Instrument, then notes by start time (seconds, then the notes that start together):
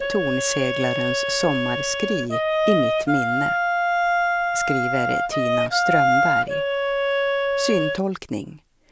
clarinet
0.00 C#5
2.29 D#5
3.06 F5
5.30 D#5
5.70 F5
6.47 C#5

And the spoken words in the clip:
tornseglarens sommarskri i mitt minne, skriver Tina Strömberg. Syntolkning.